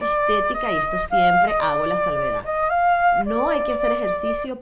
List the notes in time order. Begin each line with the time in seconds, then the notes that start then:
0.00 D5
0.53 D#5
1.10 F5
1.47 D#5
1.61 D5
2.44 D#5
2.69 F5
3.25 D5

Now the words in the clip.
estética, y esto siempre hago la salvedad. No hay que hacer ejercicio